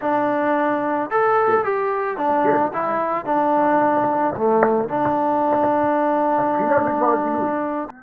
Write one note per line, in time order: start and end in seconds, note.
0.01 1.10 D4
1.10 1.64 A4
1.64 2.17 G4
2.17 2.71 D4
2.73 3.25 E4
3.25 4.34 D4
4.37 4.88 A3
4.88 7.88 D4